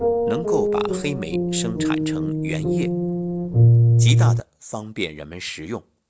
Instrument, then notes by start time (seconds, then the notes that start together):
tuba
0.00 A#3
0.43 G#3
0.87 F#3
1.31 F3
1.74 D#3
2.64 F3
3.54 A#2